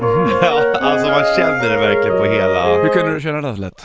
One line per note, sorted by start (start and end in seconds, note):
0.00 0.79 A#3
0.00 0.50 F4
0.00 0.26 A#4
0.00 0.53 C#5
0.28 0.54 C5
0.50 0.76 A#4
0.50 1.07 F#5
0.56 0.81 C#5
0.79 1.05 C4
0.79 1.59 G#4
0.79 1.58 D#5
1.07 1.33 C#4
1.07 2.08 F5
1.34 1.59 C4
1.58 1.82 A#3
1.58 2.63 A#4
1.58 2.60 C#5
1.82 2.08 G#3
2.08 2.63 F#3
2.08 3.14 D#5
2.60 3.16 G#3
2.60 3.15 G#4
2.60 3.13 C5